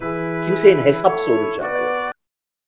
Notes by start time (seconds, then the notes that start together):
0.00 E3 E4 G#4 B4
1.05 A3 A4 C#5
1.60 B3 F#4 B4 D5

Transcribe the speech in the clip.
Kimsenin hesap soracağı yok.